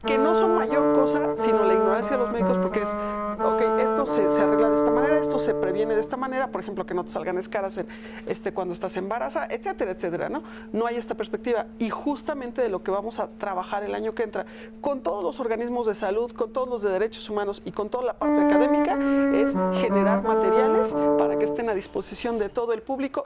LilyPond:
\new Staff \with { instrumentName = "bassoon" } { \time 4/4 \tempo 4 = 89 a4 d4 a4 gis8 fis8 | gis4 a4 d2~ | d4 a2.~ | a1~ |
a1~ | a1~ | a2. d'4 | cis'4 fis8 g8 a4 d4 | }